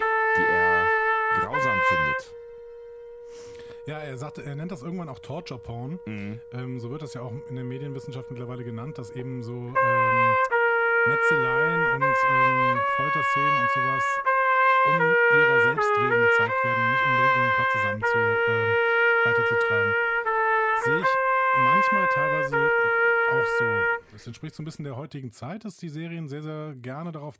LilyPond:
\new Staff \with { instrumentName = "trumpet" } { \time 4/4 \tempo 4 = 80 a'2 c''4 ais'4~ | ais'1~ | ais'1~ | ais'4 c''4 ais'2 |
c''4 cis''2 c''4 | ais'4 gis'8 ais'8 c''2 | ais'2. a'8. ais'16 | c''2 ais'2 | }